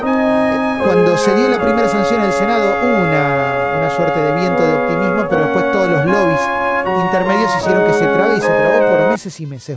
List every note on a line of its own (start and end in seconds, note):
0.00 0.80 C4
0.00 0.78 D#4
0.00 0.79 D#5
0.00 1.22 G#5
0.79 1.59 G#3
0.79 5.31 G#4
0.79 1.57 C5
1.22 1.59 F#5
1.58 8.40 C#5
1.58 5.29 F5
1.64 4.51 C#4
4.51 5.28 B3
5.28 6.06 A#3
5.28 6.07 C#4
5.28 6.06 F#5
6.06 6.85 C#4
6.06 6.84 F4
6.06 6.84 G#5
6.84 7.63 F#3
6.84 7.23 F#4
6.84 7.63 A#5
7.25 7.61 F4
7.61 9.16 G#3
7.61 8.00 D#4
7.61 8.41 F#5
8.00 8.39 C#4
8.40 9.16 D#4
8.40 9.16 C5
8.40 8.80 G#5
8.80 9.16 F#5